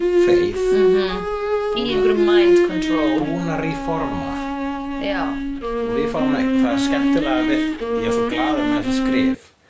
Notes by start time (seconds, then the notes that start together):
0.00 F4
0.54 F#4
1.08 G#4
1.89 F#4
2.15 F4
2.69 D#4
3.23 C#4
5.61 A#3
6.17 C4
6.69 C#4
7.21 D#4
7.80 A#3
8.31 D#4
8.55 D4
8.83 C4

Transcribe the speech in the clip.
Faith mm. Í einhverju mind control. búin að reforma. Já. og við fáum ekki, það er skemmtilega við ég er svo glaður með þessi skrif